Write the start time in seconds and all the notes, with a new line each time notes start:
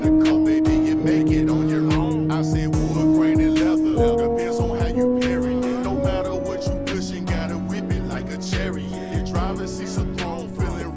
0.00 D#4
1.00 D#3
2.95 D#4
3.95 A#3
4.94 B3
5.92 C#4
6.90 F#3